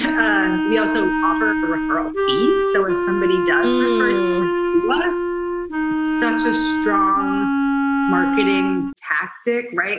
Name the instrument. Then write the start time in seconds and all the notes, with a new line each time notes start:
clarinet
0.00 D#4
2.14 G4
2.85 F4
5.69 D#4
7.14 C#4